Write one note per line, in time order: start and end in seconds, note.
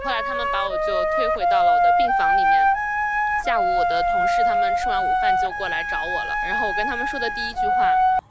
0.00 0.68 C#5
0.68 1.37 D#5
1.39 2.07 F5
2.07 2.74 G5
2.74 3.42 G#5
3.44 4.79 F5
4.79 5.48 F#5
5.48 7.53 G#5
7.53 8.19 F#5